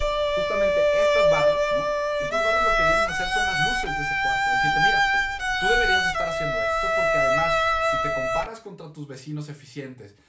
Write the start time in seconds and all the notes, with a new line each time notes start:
0.00 D5
2.31 E5
3.08 F#5
3.85 G5
5.39 F#5
6.14 E5